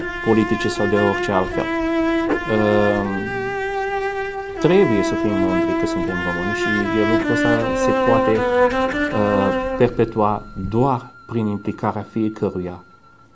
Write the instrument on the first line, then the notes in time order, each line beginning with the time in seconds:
cello
0.00 F4
1.52 E4
2.32 F4
3.05 G4
4.57 E4
6.08 F4
6.84 E4
7.22 D4
7.59 C4
8.35 B3
8.71 C4
8.92 D4
9.11 C4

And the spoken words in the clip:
politice sau de orice altfel. Uh, trebuie să fim mândri că suntem români și lucrul ăsta se poate uh, perpetua doar prin implicarea fiecăruia,